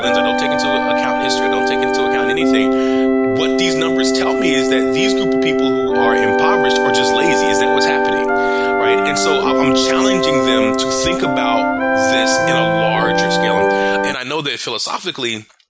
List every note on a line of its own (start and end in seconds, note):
0.00 2.37 B3
0.00 2.36 D4
0.00 1.18 D5
0.00 2.37 G5
1.18 11.77 G4
2.36 5.86 C4
2.36 5.90 C4
2.36 5.92 E5
5.86 8.82 B3
5.86 9.39 D4
5.86 8.27 G5
8.27 9.44 F5
8.82 9.41 G3
9.43 12.37 C4
9.43 11.20 C4
9.43 11.21 E5
11.20 11.76 D4
11.20 11.79 F5
11.76 12.93 E4
11.76 12.96 C5
11.76 14.14 G5
12.38 12.96 E3
12.96 13.55 F3
12.96 14.14 D4
12.96 14.14 B4
13.55 14.14 G3